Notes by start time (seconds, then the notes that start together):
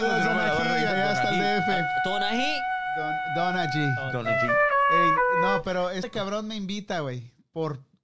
0.00 F#5
4.25 E5
4.47 D5
4.70 C#5
5.16 B4